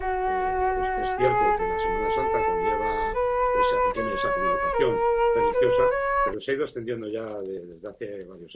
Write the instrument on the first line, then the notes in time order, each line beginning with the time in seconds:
flute
0.00 F#4
1.17 G#4
1.58 A4
3.14 B4
3.95 C#5
4.73 A#4
5.53 B4
5.90 C#5